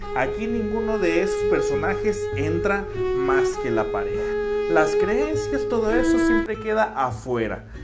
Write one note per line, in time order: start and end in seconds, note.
0.02 2.94 G#4
2.94 3.52 F#4
3.53 5.88 G#4
5.89 6.46 E4